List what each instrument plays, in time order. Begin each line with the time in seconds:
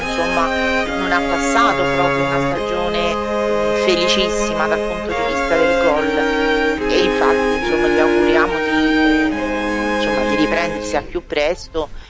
0.00 cello C4, viola G#4, violin D#5 G#5
0.44 violin G5
0.85 cello C#4, violin F5
1.28 violin C#5
1.70 cello C#3
2.54 cello G#3, violin C5 D#5
5.08 cello A#3, violin C#5 F5
5.30 cello C#4
5.50 violin C5
5.92 viola D#4, violin A#4 G5
6.78 cello C4, violin G#4 G#5
7.60 viola F4, violin A#4
7.67 cello D4
8.48 cello D#4, viola D#4, violin G5
9.30 cello G#3, violin C5 G#5